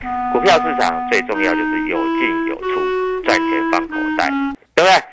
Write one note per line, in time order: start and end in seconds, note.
0.02 1.30 B3
1.30 1.91 D#4
1.91 2.55 E4
2.59 3.23 F#4
3.23 3.87 E4
3.88 4.20 D#4
4.21 4.53 C#4